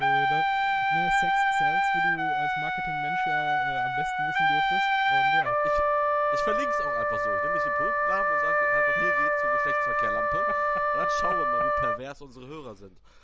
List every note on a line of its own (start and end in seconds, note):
0.00 2.17 G5
2.17 4.35 F#5
4.35 5.44 G5
5.44 11.99 D5